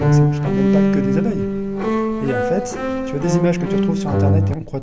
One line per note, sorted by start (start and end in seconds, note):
0.00 0.44 D3
0.44 1.80 G3
1.82 2.26 A3
2.26 2.72 B3
2.75 3.21 C4
3.21 3.64 F3
3.64 4.09 G3
4.09 4.54 G2